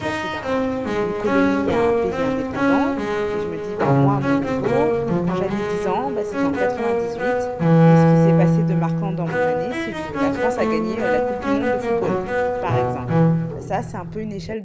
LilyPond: \new Staff \with { instrumentName = "double bass" } { \time 4/4 \tempo 4 = 142 dis'4 c'4 gis4 cis'4 | ais4 c'4 cis'4 gis4~ | gis4 cis4 cis'8 c'8 ais4 | f8 fis8 gis2 cis'8 b8 |
ais4 b4 e2~ | e2 b4 e'8 dis'8 | cis'8 b8 a4 b4 cis'8 b8 | ais8 fis8 b4 b,4 e4 | }